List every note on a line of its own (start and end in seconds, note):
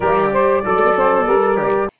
0.00 0.63 G3
0.00 0.64 G4
0.00 0.31 A#4
0.00 1.89 D5
0.32 0.64 C5
0.64 1.26 F#3
0.64 1.56 A4
0.64 0.97 D5
0.97 1.25 C5
1.25 1.89 G3
1.25 1.88 A#4
1.56 1.88 G4